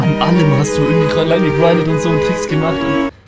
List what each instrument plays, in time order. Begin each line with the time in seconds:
0.00 cello G3, viola D#4, violin A#4 D#5
0.34 violin C#5
0.62 cello G#3, violin G#4 B4
1.24 cello D#3, violin G4 A#4
1.87 cello G#3, violin G#4 B4
2.48 cello A#3, viola C#4, violin F#4 C#5
2.79 violin E4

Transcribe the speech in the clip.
an allem hast du irgendwie gerade lang gegrindet und so und Tricks gemacht und